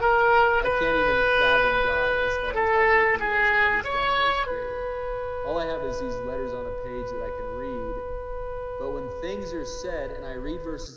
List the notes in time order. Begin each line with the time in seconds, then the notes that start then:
0.00 A#4
0.63 B4
2.54 A4
3.19 G#4
3.84 C#5
4.46 B4